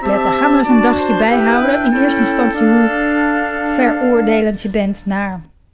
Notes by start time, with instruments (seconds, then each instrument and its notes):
0.00 bassoon C4, clarinet G4, oboe E5, flute A5
0.63 bassoon D4, clarinet F#4, oboe D5
0.96 oboe C5
1.25 bassoon E4, clarinet G4, oboe B4, flute G5
1.59 clarinet D4
1.91 bassoon C#4, clarinet E4, oboe A4
2.52 bassoon D4, clarinet D4, flute F5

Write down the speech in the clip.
pletter. Ga maar eens een dagje bijhouden. In eerste instantie hoe veroordelend je bent naar